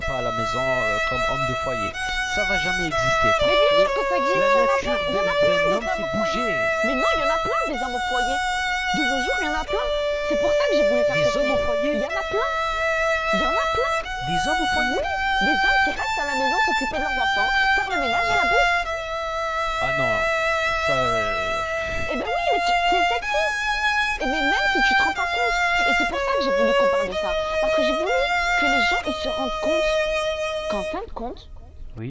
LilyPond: \new Staff \with { instrumentName = "violin" } { \time 4/4 \tempo 4 = 62 e''2 fis''4 e''8 d''8 | cis''4 d''4 e''2 | fis''2 d''2~ | d''8 e''2 fis''4 g''8~ |
g''8 a''4 g''4 f''4 e''8~ | e''2. f''4 | gis''4 g''4 f''4 cis''4 | dis''4 f''4 dis''2 | }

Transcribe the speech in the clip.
pas à la maison euh, comme homme de foyer? Ça va jamais exister. Parce Mais bien que sûr que ça existe, La il y en a nature d'un- homme, c'est bouger. Mais non, il y en a plein des hommes au foyer. De nos jours, il y en a plein. C'est pour ça que j'ai voulu faire Des ce hommes sujet. au foyer? Il y en a plein. Il y en a plein. Des hommes au foyer Oui, des hommes qui restent à la maison s'occuper de leurs enfants, faire le ménage Ah et la bouffe. Ah non, ça. euh, Eh ben oui, mais tu- c'est sexiste. Et mais même si tu te rends pas compte. Et c'est pour ça que j'ai voulu qu'on parle de ça. Parce que j'ai voulu que les gens ils se rendent compte qu'en fin de compte, Oui.